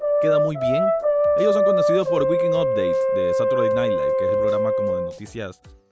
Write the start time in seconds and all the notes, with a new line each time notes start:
0.00 D5
0.54 E5
1.03 D5
2.05 C5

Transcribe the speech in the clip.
queda muy bien. Ellos son conocidos por Weekend Update de Saturday Night Live, que es el programa como de noticias